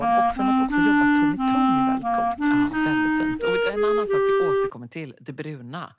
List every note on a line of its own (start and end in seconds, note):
0.00 0.33 A#3
0.35 0.69 C4
0.69 1.35 D4
1.35 2.01 C4
2.01 2.34 A#3
2.38 2.70 D4
2.70 3.37 D#4
3.39 3.73 A#4
3.73 4.06 G#4
4.06 4.70 G4